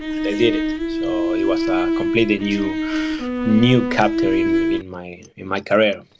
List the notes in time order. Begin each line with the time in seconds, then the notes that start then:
0.00 D#4
0.79 E4
2.40 D#4
3.19 B3
4.00 E4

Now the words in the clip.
they did it. So it was a completely new new chapter in in my in my career.